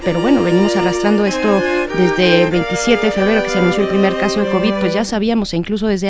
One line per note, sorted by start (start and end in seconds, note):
0.00 1.26 A#3
0.00 1.26 F4
0.00 1.25 D5
0.00 1.24 A#5
1.24 1.57 C4
1.24 1.57 D#4
1.24 1.86 C5
1.24 1.87 G#5
1.57 1.87 D4
1.57 1.88 F4
1.86 2.50 D#4
1.86 2.20 G4
1.86 2.18 A#4
1.86 2.50 G5
2.20 2.52 A4
2.20 2.51 C5
2.50 3.17 A#3
2.50 2.84 A#4
2.50 4.09 D5
2.50 3.14 F5
2.84 3.15 G#4
3.15 3.76 B3
3.15 5.08 G4
3.15 3.47 G5
3.47 3.78 F5
3.76 4.39 C4
3.76 4.42 D#5
4.09 4.72 C5
4.42 5.06 G3
4.42 5.06 D5
4.74 5.06 B4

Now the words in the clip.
pero bueno, venimos arrastrando esto desde el 27 de febrero que se anunció el primer caso de COVID, pues ya sabíamos e incluso desde